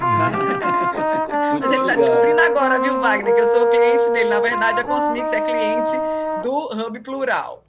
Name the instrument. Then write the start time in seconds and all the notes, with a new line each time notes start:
trombone
0.00 F4
0.33 G4
0.62 F4
0.96 D#4
1.29 D4
1.60 C4
1.94 A#3
2.57 C4
3.24 A#3
4.50 F4
4.86 D4
5.17 D#4